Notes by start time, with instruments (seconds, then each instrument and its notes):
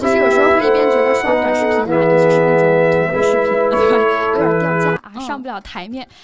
0.00 tuba C4, trombone E4, horn G4, trumpet E5
0.30 tuba B3
0.60 tuba A3, horn C5, trumpet F#5
1.24 tuba B3, trombone D#4, horn B4
1.58 horn A4
1.85 tuba E3, trombone B3, horn G#4, trumpet E5
3.09 tuba G#3, trombone E4, horn B4
3.72 tuba A3, trumpet C#5
4.03 horn A4
4.36 tuba E3, trumpet B4
4.68 horn G#4